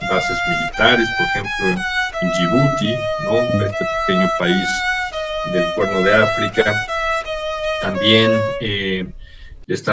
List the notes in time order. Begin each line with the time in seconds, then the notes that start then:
0.00 F5
0.73 G5
1.44 G#5
1.76 F#5
2.13 E5
2.83 D#5
3.72 E5
4.41 F#5
5.11 D#5
5.80 E5
6.53 F#5
6.88 E5
7.25 D#5
7.94 C#5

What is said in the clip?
bases militares, por ejemplo, en Djibouti, ¿no? este pequeño país del Cuerno de África. También eh, está